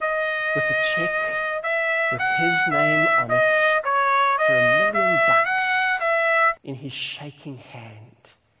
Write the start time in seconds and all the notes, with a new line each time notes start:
0.00 D#5
1.62 E5
2.18 F#5
2.70 E5
3.29 D#5
3.84 C#5
4.38 D#5
4.93 E5
5.45 F#5
6.00 E5